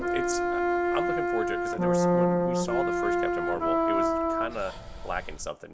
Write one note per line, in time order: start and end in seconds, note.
0.00 1.77 F4
1.77 2.66 F3
2.66 3.55 F4
3.59 4.48 E4